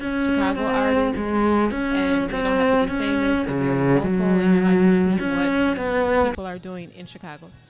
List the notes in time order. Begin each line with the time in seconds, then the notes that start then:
0.00 C#4
0.55 C4
1.16 G#3
1.71 C#4
2.31 C4
2.88 C#4
3.47 C#3
4.02 F#3
5.19 C#4
5.76 B3